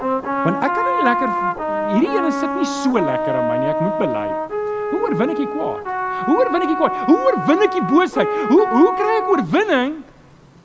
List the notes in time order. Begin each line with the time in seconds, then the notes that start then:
0.00 C4
0.24 C#4
0.65 F4
1.58 D#4
2.03 C#4
2.94 D#4
4.49 G#4
5.84 F#4
8.15 G#4
8.57 F#4